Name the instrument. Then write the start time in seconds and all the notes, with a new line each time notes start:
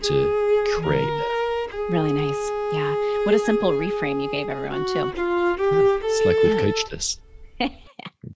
violin
0.00 G#4
0.82 A#4
1.71 G#4
4.69 F#4
5.17 F4
5.58 G4
6.02 A4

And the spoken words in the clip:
to create Mm. there Really nice. Yeah. What a simple reframe you gave everyone, too. Ah, it's like we've Yeah. coached this We've